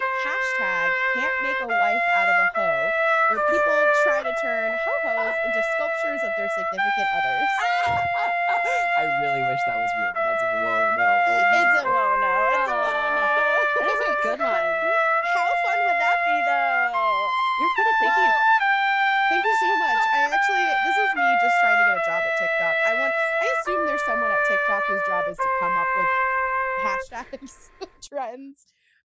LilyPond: \new Staff \with { instrumentName = "trumpet" } { \time 4/4 \tempo 4 = 71 c''2 f''4 e''4 | d''4 e''2. | g''4 f''2. | e''4 f''4 c''4 d''4~ |
d''4 e''4 f''2 | c'''4 a''4 g''4 a''4 | g''4 f''4 e''2 | d''2 c''2 | }